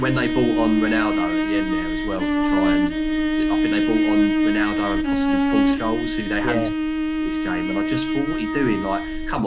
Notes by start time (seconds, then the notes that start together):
0.00 D#4
2.19 D4
2.90 D#4
5.04 C#4
5.77 D#4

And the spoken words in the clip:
when they brought on Ronaldo at the end there as well to try and I think they bought on Ronaldo and possibly Paul Scholes, who they yeah. in this game, and I just thought, what are you doing? Like, come